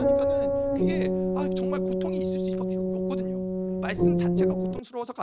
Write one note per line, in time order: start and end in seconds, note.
0.00 0.78 C#4
0.78 3.98 F#3
3.99 4.36 F3
4.36 4.76 F#3